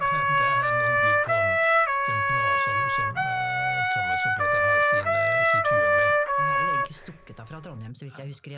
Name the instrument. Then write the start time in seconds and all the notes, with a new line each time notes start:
trumpet
0.00 C#5
0.62 D5
1.27 E5
1.86 C#5
3.15 F#5
4.39 D5
5.05 E5
5.63 D5
6.26 C#5